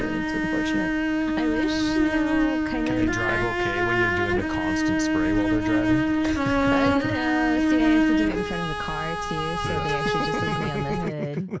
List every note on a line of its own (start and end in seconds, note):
0.00 3.07 D#4
3.07 4.38 F4
4.40 6.36 D#4
6.36 7.00 C#4
7.00 8.31 D#4
8.31 11.08 G#4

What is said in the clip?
It's unfortunate. I wish, you know, kind Can of. Can they drive back- okay when you're doing the constant spray while they're driving? Uh, no, see, I have to do it in front of the car too, so Yeah. they actually just leave me on the hood.